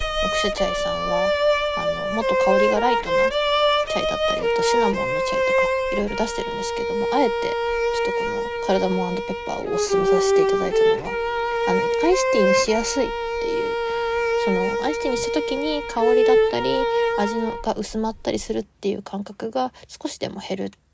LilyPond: \new Staff \with { instrumentName = "violin" } { \time 4/4 \tempo 4 = 109 dis''4 d''2. | c''4 ais'8 c''8 d''4 dis''4 | ais'4 c''2 ais'4~ | ais'1~ |
ais'4. gis'8 g'4. a'8 | ais'2 c''4 ais'4~ | ais'1~ | ais'4 a'4 ais'2 | }